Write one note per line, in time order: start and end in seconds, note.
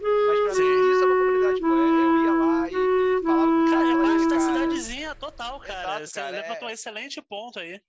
0.00 0.51 G#4
0.51 1.59 F#4
1.59 2.67 E4
2.70 3.21 F#4
3.21 4.84 E4